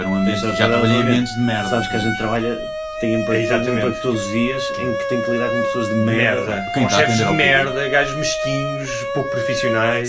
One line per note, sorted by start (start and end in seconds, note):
0.00 1.18 E5
1.20 2.38 F#5
2.39 4.13 D#5
4.13 6.49 C#5
6.50 7.65 F5
7.65 8.83 D#5
8.86 10.03 C#5